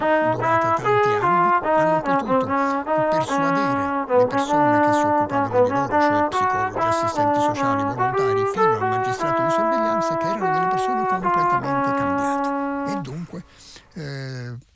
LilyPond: \new Staff \with { instrumentName = "trombone" } { \time 4/4 \tempo 4 = 147 dis'4 e'4 gis'4 f'4 | dis'4 cis'8 c'8 cis'4 dis'4 | cis'2 b8 cis'8 d'4~ | d'4 cis'8 b8 cis'8 d'4 fis'8~ |
fis'8 e'4 d'4 cis'4 fis'8 | g'4 a'8 fis'4 e'4.~ | e'4. fis'2 f'8~ | f'8 cis'2.~ cis'8 | }